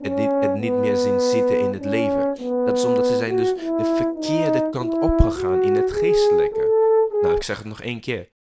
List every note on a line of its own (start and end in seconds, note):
0.00 0.58 C#4
0.58 1.77 B3
1.78 2.37 C#4
2.38 3.26 B3
3.26 3.56 F#4
3.56 4.14 E4
4.14 4.74 D#4
4.79 5.35 E4
5.35 5.91 F#4
5.91 6.50 G#4
6.52 7.10 A4
7.10 7.40 G#4